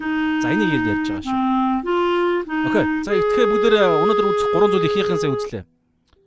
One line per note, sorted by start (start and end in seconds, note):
0.00 1.22 D#4
1.22 1.83 C4
1.83 2.44 F4
2.45 3.06 D#4
3.06 5.50 G#4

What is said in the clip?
За энийг ярьж байгаа шүү. Окей. За тэгэхээр бүгд өнөөдөр үзэх гурван зүйл ихийнхэн сая үзлээ.